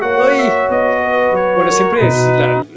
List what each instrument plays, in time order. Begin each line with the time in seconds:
0.00 tuba A#3, trombone F#4, horn C#5, trumpet F#5
0.37 trumpet E5
0.69 tuba B3, trumpet D#5
1.02 horn B4
1.31 tuba F#3, trumpet C#5
1.65 horn A#4
1.95 tuba B2, trombone D#4, horn F#4, trumpet B4